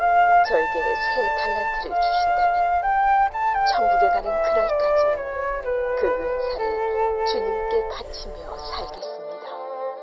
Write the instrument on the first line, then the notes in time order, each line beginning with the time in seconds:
flute
0.00 F5
0.44 A5
1.89 F5
2.82 G5
3.33 A5
3.54 G5
3.73 F5
4.24 E5
4.69 D5
5.16 C#5
5.63 B4
6.57 A4